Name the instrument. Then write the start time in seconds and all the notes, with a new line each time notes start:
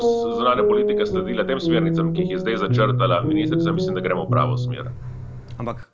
tuba
0.00 A#3
0.55 G#3
1.10 F#3
1.61 E3
2.16 F#3
2.68 B2
3.23 D#3
3.49 E3
3.75 F#3
4.28 B2